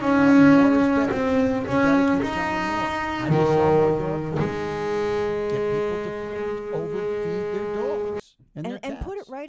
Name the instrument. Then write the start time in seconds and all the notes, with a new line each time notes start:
double bass
0.00 C#4
1.11 C4
1.66 C#4
2.22 D#4
3.29 D#3
4.38 G#3